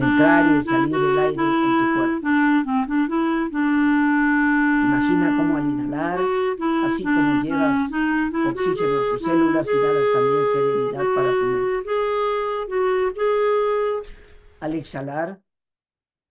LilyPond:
\new Staff \with { instrumentName = "clarinet" } { \time 4/4 \tempo 4 = 137 d'4. e'8 fis'4 e'4~ | e'4 d'4 c'8 d'8 e'4 | d'1~ | d'2 fis'4 e'4 |
d'4 cis'4 dis'4 e'8 fis'8 | gis'4 e'4 gis'2~ | gis'4 fis'2 gis'4~ | gis'4 fis'4 gis'2 | }